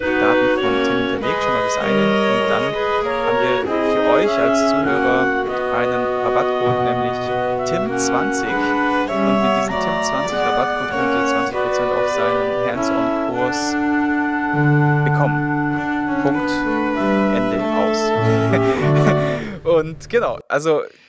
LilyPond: <<
  \new Staff \with { instrumentName = "clarinet" } { \time 4/4 \tempo 4 = 99 b'4 cis''4 dis''2~ | dis''4 cis''4 dis''4 e''4 | fis''4 dis''2.~ | dis''8 e''8 fis''2 e''4 |
ais''4 fis''2 d''4~ | d''4 e''4 fis''2~ | fis''1 | e''2. d''4 | }
  \new Staff \with { instrumentName = "violin" } { \time 4/4 fis'2 b'4 cis''4~ | cis''8 b'8 ais'4 gis'2 | fis'1~ | fis'2 b'4 cis''4 |
d''2 cis''4 b'4~ | b'4 a'2.~ | a'2. b'4~ | b'4 a'4. g'8 fis'4 | }
  \new Staff \with { instrumentName = "clarinet" } { \time 4/4 dis'4 cis'4 gis'4 ais'4~ | ais'8 gis'4 fis'8 e'8 dis'8 cis'4~ | cis'4 b2.~ | b4 cis'4 d'4 cis'8 b8 |
a4 b4 cis'4 fis'4 | g'4 e'4 d'2~ | d'1~ | d'2 cis'4 a4 | }
  \new Staff \with { instrumentName = "double bass" } { \time 4/4 b4 ais4 gis4 g4 | gis4 ais4 c'4 cis'4 | ais4 b2 b,4 | b4 ais4 gis4 g4 |
fis4 gis4 ais4 b4~ | b4 cis'4 d'2 | d2 d'8 cis'8 b8 a8 | g4 a4 a,4 d4 | }
>>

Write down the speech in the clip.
Daten von Tim hinterlegt, schon mal das eine. Und dann haben wir für euch als Zuhörer einen Rabattcode, nämlich Tim20 und mit diesem Tim20 Rabattcode könnt ihr 20% auf seinen Hands-on-Kurs bekommen. Punkt. Ende aus. und genau, also